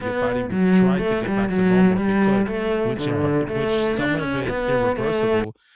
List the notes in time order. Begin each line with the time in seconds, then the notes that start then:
0.00 B3
0.50 F#3
0.98 A3
1.27 G3
1.49 F#3
1.97 G3
2.47 A3
2.98 D3
3.48 A3
3.97 D4
4.19 C#4
4.48 B3
4.96 A3